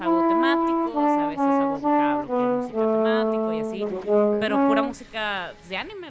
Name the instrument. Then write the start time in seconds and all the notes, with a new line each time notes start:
saxophone
0.00 E4
0.91 D4
1.33 C#4
1.80 D4
2.25 B3
2.70 A3
3.78 G#3
3.90 F#3
4.03 G#3
4.48 C#4